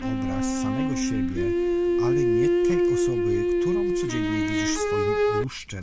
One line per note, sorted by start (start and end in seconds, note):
0.00 1.36 C4
1.36 4.08 F4
4.08 4.75 D#4
4.75 5.43 G#4